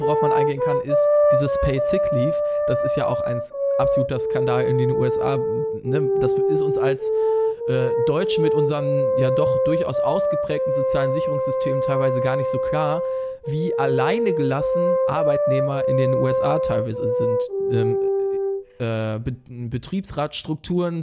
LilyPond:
\new Staff \with { instrumentName = "horn" } { \time 4/4 \tempo 4 = 103 a'4 b'8 d''4 cis''8 d''4~ | d''2 cis''4 a'4~ | a'2 g'2 | a'4 ais'4 a'4 c''4~ |
c''4 d''4 c''2~ | c''2. ais'4~ | ais'4 c''4 d''4 c''4~ | c''4 b'4 g'2 | }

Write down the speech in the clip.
worauf man eingehen kann, ist dieses Paid Sick Leave. Das ist ja auch ein absoluter Skandal in den USA. Ne? Das ist uns als äh, Deutsche mit unseren ja doch durchaus ausgeprägten sozialen Sicherungssystemen teilweise gar nicht so klar, wie alleine gelassen Arbeitnehmer in den USA teilweise sind. Ähm, äh, Be Betriebsratstrukturen